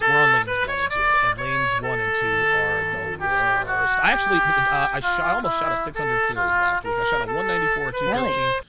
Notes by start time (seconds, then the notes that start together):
0.00 A4
0.46 B4
0.67 C#5
0.89 D5
1.37 C#5
1.82 A4
3.19 G4
3.66 F#4
4.10 G4
5.01 F4
5.43 E4
5.94 A4
6.35 F4
6.84 A#4
7.26 A4
7.93 B4
8.16 C5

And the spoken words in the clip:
We're on lanes one and two, and lanes one and two are the worst. I actually, uh, I shot. I almost shot a 600 series last week. I shot a 194, a 213.